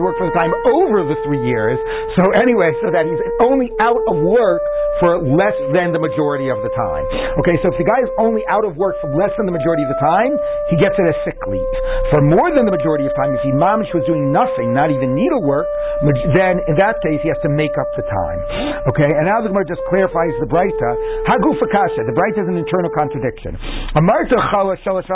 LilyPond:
\new Staff \with { instrumentName = "horn" } { \time 4/4 \tempo 4 = 82 ais'4 a'2 ais'4~ | ais'4 a'4 d''4 c''4~ | c''1 | d''4 e''4 d''4. c''8~ |
c''4 d''2 c''4~ | c''4 d''2.~ | d''2. c''8 ais'8 | a'1 | }